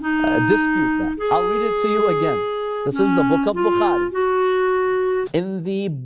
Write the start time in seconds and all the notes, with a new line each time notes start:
0.00 D#4
1.17 G#4
2.91 C#4
3.53 F4
4.11 F#4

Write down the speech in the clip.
uh, dispute that. I'll read it to you again. This is the book of Bukhari. In the